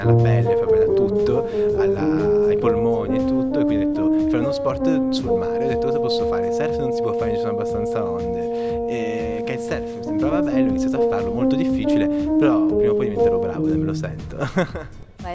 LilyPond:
\new Staff \with { instrumentName = "tuba" } { \time 4/4 \tempo 4 = 137 ais,4 ais8 a8 g8 gis8 ais8 gis8 | g8 dis8 gis4 ais4 c'4 | d'4 dis'4 cis'4 c'4 | ais1~ |
ais1~ | ais2. dis'8 d'8 | c'4 ais4 c'4 d'4 | dis'4 gis4 ais4 dis4 | }